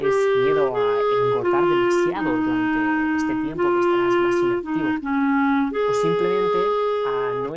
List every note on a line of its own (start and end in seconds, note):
0.00 0.71 G4
0.71 1.41 G#4
1.41 2.13 F4
2.14 3.55 D#4
3.55 4.62 F4
4.62 4.98 D#4
5.01 5.71 C#4
5.71 7.50 G#4